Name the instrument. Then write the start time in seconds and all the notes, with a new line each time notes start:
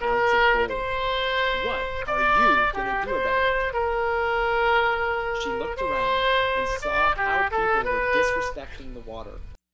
oboe
0.00 A#4
0.68 C5
2.06 D5
2.73 G4
3.06 C5
3.73 A#4
5.76 C5
6.81 D5
7.16 G4
7.51 A4
7.84 B4